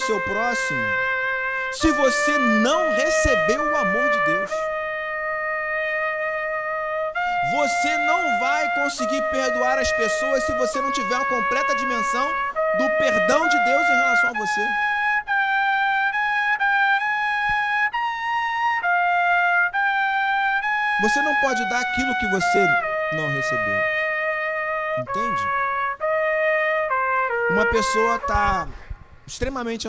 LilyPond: \new Staff \with { instrumentName = "trumpet" } { \time 4/4 \tempo 4 = 67 c''2 d''4 dis''4 | d''4 dis''2. | f''2 dis''2 | cis''2 dis''4 f''4 |
gis''4 g''4 gis''8 g''8 gis''4 | ais''4 f''4 g''4 gis''4 | fis''4 f''8 dis''2~ dis''8 | cis''4 dis''4 c''8 ais'8 c''8 cis''8 | }